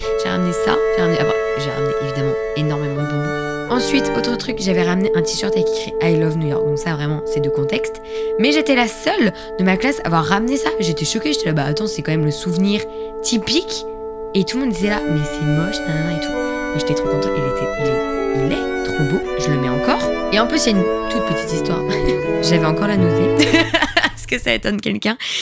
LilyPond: <<
  \new Staff \with { instrumentName = "violin" } { \time 4/4 \tempo 4 = 81 e''1 | fis''4 g''4 e''2~ | e''1~ | e''1~ |
e''1 | fis''2. e''4~ | e''4 fis''4 d''2 | cis''4 b'2 a'4 | }
  \new Staff \with { instrumentName = "horn" } { \time 4/4 cis''1 | d''4 ais'4 a'2~ | a'1~ | a'1~ |
a'1~ | a'2 b'2 | a'8 g'8 fis'2 e'4~ | e'4 fis'4 e'2 | }
  \new Staff \with { instrumentName = "viola" } { \time 4/4 a'1~ | a'4 d'4 cis'2~ | cis'1~ | cis'1~ |
cis'1 | d'1 | cis'2 b2 | a4. gis16 fis16 gis4 cis'4 | }
  \new Staff \with { instrumentName = "tuba" } { \time 4/4 a1 | d4 g4 a2~ | a1~ | a1~ |
a1 | d'4 cis'4 b4 g4 | a4 ais4 b4 gis4 | a4 d4 e4 a,4 | }
>>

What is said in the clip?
J'ai ramené ça. J'ai ramené, j'ai ramené évidemment énormément de bonbons. Ensuite, autre truc, j'avais ramené un t-shirt avec écrit I love New York. Donc ça, vraiment, c'est de contexte. Mais j'étais la seule de ma classe à avoir ramené ça. J'étais choquée. J'étais là, bah attends, c'est quand même le souvenir typique. Et tout le monde disait là, mais c'est moche, nanana et tout. Moi, j'étais trop contente. Il était, il est, il est trop beau. Je le mets encore. Et en plus, il y a une toute petite histoire. j'avais encore la nausée. Est-ce que ça étonne quelqu'un